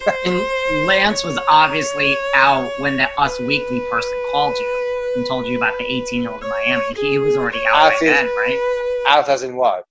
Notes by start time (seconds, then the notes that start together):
0.00 C5
1.07 C#5
3.23 B4
6.41 C#5
6.96 G#4
7.51 C#5
8.05 B4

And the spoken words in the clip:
and Lance was obviously out when the Us Weekly person called you and told you about the 18 year old in Miami. He was already out, out by is, then, right? Out as in what?